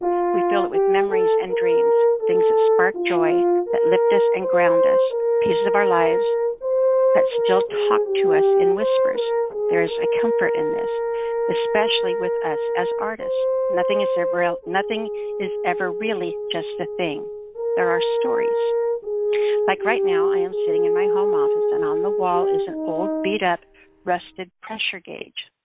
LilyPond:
\new Staff \with { instrumentName = "horn" } { \time 4/4 \tempo 4 = 82 f'4 g'8 a'8 ais'4 a'4 | f'4 ais'4 c''4 ais'4~ | ais'4 c''4 ais'8 gis'8 g'4 | c''8 ais'8 gis'8 ais'2~ ais'8~ |
ais'2 c''2 | gis'1 | ais'2 gis'4 g'4 | gis'2~ gis'8 g'8 dis'4 | }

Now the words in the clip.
We fill it with memories and dreams, things that spark joy, that lift us and ground us, pieces of our lives that still talk to us in whispers. There is a comfort in this, especially with us as artists. Nothing is ever, nothing is ever really just a thing. There are stories. Like right now, I am sitting in my home office and on the wall is an old beat up rusted pressure gauge.